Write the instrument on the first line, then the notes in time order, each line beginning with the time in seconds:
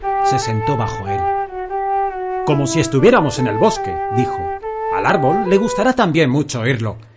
flute
0.02 G4
0.41 A4
1.05 G4
1.47 F#4
1.69 G4
2.09 F#4
2.51 E4
2.96 D4
3.36 A4
3.75 G4
4.62 A4
5.03 G4
5.44 B4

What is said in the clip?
Se sentó bajo él. Como si estuviéramos en el bosque, dijo. Al árbol le gustará también mucho oírlo,